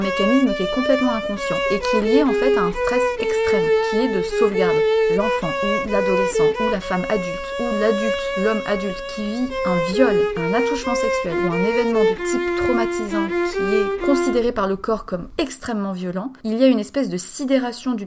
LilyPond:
\new Staff \with { instrumentName = "violin" } { \time 4/4 \tempo 4 = 133 cis''4 d''2 cis''4 | b'8 a'8 gis'4 b'4 a'4~ | a'4. gis'8 a'4. b'8 | cis''4 b'4 a'8 b'8 cis''4~ |
cis''1~ | cis''4 c''4 gis'4 ais'4 | c''4 f'8 ais'4 a'8 f'4~ | f'4 e'8 f'8 g'4 f'4 | }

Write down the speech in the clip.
mécanisme qui est complètement inconscient et qui est lié en fait à un stress extrême qui est de sauvegarde l'enfant ou l'adolescent ou la femme adulte ou l'adulte, l'homme adulte qui vit un viol, un attouchement sexuel ou un événement de type traumatisant qui est considéré par le corps comme extrêmement violent, il y a une espèce de sidération du